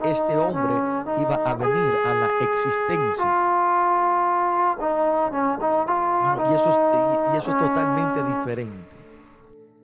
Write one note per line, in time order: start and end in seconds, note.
0.00 0.52 D#4
0.52 1.05 C#4
1.05 1.58 D#4
1.62 3.18 G#4
3.18 4.77 F4
4.80 5.31 D#4
5.31 5.58 C#4
5.61 5.87 D#4
5.87 6.37 F4
6.37 7.43 D#4
7.43 8.50 C#4